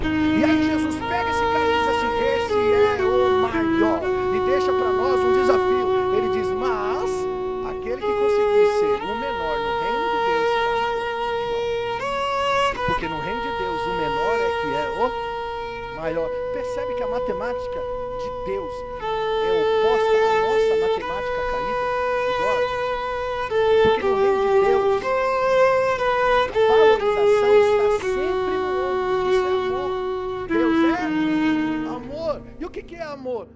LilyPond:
\new Staff \with { instrumentName = "violin" } { \time 4/4 \tempo 4 = 60 dis'4 ais'4. gis'8 fis'8 e'8 | fis'1 | gis'4 ais'2. | cis''8. b'16 ais'2. |
b'2. a'4~ | a'4 b'2~ b'8 a'8 | g'4 c''4 b'8 a'8 gis'4 | fis'2~ fis'8 e'8 dis'4 | }